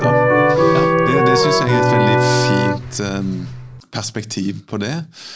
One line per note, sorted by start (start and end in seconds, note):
0.00 0.28 B2
0.00 0.29 D4
0.00 1.11 B4
0.00 0.56 D5
0.28 0.56 D3
0.28 0.56 F#4
0.56 1.12 E3
0.56 1.13 G4
0.56 1.67 C#5
1.11 1.66 F#3
1.11 1.42 F#4
1.11 1.66 A#4
1.42 1.69 E4
1.66 2.77 B2
1.66 2.80 D4
1.66 2.77 F#4
1.66 2.78 B4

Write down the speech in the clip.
da. Ja. Det, det syns jeg er et veldig fint eh, perspektiv på det.